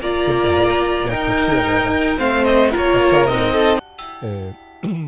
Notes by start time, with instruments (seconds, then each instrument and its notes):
0.00 cello A#3, viola F4, violin D5 A#5
1.08 cello D#4, viola D#4, violin A#4 G5
2.17 cello A3, viola C4, violin C5 F5
2.44 violin D#5
2.71 cello A#3, viola F4, violin A#4 C#5
3.26 cello C4, viola D#4, violin D#5
3.52 violin A4